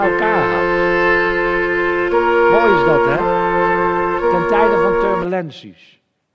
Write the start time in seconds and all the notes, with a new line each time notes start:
0.00 F3 F4 A4 C5
2.09 A#3 A#4 C#5
3.14 F3 A4 C5
4.17 A#3 A#4 C#5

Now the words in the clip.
elkaar houdt. Mooi is dat, hè? Ten tijde van turbulenties.